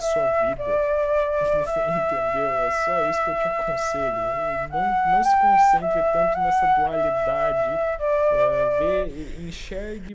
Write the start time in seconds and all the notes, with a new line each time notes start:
0.00 E5
0.58 D5
1.65 E5
4.69 F#5
5.24 G5
5.80 E5
6.34 F#5
6.90 E5
7.99 D5